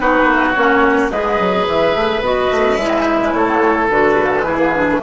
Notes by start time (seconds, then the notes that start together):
0.00 B3 D#4 F#4 B4
0.53 A#3 C#4 C#5
1.10 G#3 G#4 B4 D#5
1.39 F#3
1.67 E3 E5
1.94 A3
2.20 B3 F#4 D#5
2.50 A3
2.77 G#3 E4 E5
3.33 A3 A4 C#5
3.89 D3 F#4 B4
4.43 E3 E4 G#4
4.74 D4